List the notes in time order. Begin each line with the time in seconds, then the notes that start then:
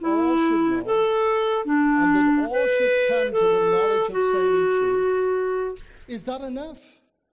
0.00 E4
0.84 A4
1.65 D4
2.50 B4
3.31 A4
4.11 F#4